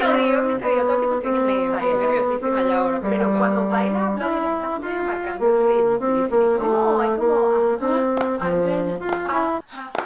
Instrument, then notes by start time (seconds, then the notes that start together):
bassoon
0.00 C4
0.61 B3
1.23 C4
1.79 B3
2.41 C4
3.02 G3
4.20 E4
4.82 F4
5.39 A#3
5.99 C4
6.30 A#3
6.59 A3
7.18 A#3
7.79 C4
8.40 F3
8.99 F4
9.31 E4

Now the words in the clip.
aplaudido en este video todo el tiempo estoy en el medio. Está bien, Estoy nerviosísima ya ahora pensando. Pero cuando bailas aplaudiendo estás medio marcando el ritmo. Sí, sí, Es como, es como, ajá, ahí viene, ajá,